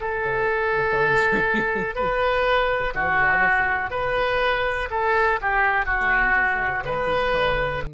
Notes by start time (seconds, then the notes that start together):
0.00 A4
1.94 B4
2.94 F#4
3.90 B4
4.90 A4
5.41 G4
5.85 F#4
6.85 B4